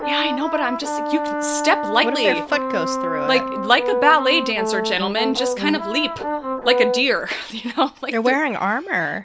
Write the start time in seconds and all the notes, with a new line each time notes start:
0.00 D4
0.41 E4
0.83 D4
2.48 C4
3.76 B3
4.15 C4
4.54 A3
4.98 G3
5.14 A3
5.37 B3
5.56 G3
5.77 E4
6.22 D4
6.41 C4
6.63 B3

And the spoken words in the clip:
yeah, I know, but I'm just you can step lightly. What if their foot goes through it? like like a ballet dancer, gentlemen, just kind of leap like a deer, you know? Like they're wearing armor.